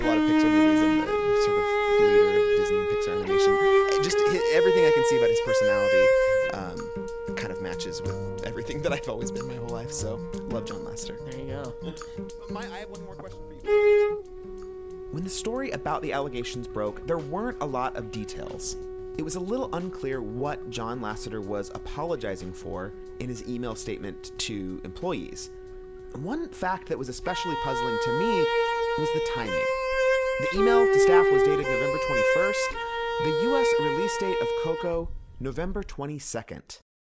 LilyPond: \new Staff \with { instrumentName = "violin" } { \time 4/4 \tempo 4 = 55 dis'4 gis'2 g'8. gis'16 | ais'4 c''4 ais'2~ | ais'1~ | ais'8 gis'8 fis'2.~ |
fis'1~ | fis'1~ | fis'4 ais'2 c''4 | g'4 c''4 ais'2 | }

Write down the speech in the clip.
lot of Pixar movies and the sort of leader of Disney and Pixar animation. Just hi everything I can see about his personality um, kind of matches with everything that I've always been my whole life. So, love John Lasseter. There you go. my, I have one more question for you, Court. When the story about the allegations broke, there weren't a lot of details. It was a little unclear what John Lasseter was apologizing for in his email statement to employees. One fact that was especially puzzling to me was the timing. The email to staff was dated November 21st, the US release date of Coco, November 22nd.